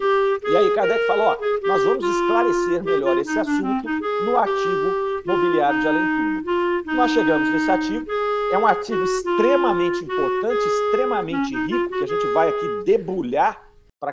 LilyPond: \new Staff \with { instrumentName = "clarinet" } { \time 4/4 \tempo 4 = 149 g'4 gis'4 ais'4. gis'8 | g'4 f'2 g'8 f'8 | dis'8 d'8 c'8 dis'8 gis'4 g'4~ | g'4 f'4 dis'2 |
f'4 dis'2. | gis'2 fis'4 f'4~ | f'4 fis'4 gis'2 | cis'8 dis'8 f'8 fis'8 gis'2 | }